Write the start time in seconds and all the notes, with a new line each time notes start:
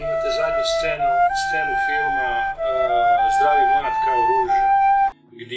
0.00 E5
0.97 F5
1.28 G5
2.57 E5
2.87 F5
3.17 G5
3.82 A5
4.47 G5